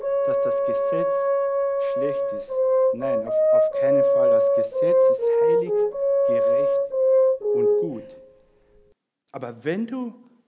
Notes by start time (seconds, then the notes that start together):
0.00 C#5
2.48 C5
2.99 C#5
3.25 D#5
3.71 C#5
4.71 C5
5.18 A#4
5.66 G#4
5.91 C#5
6.90 C5
7.41 G#4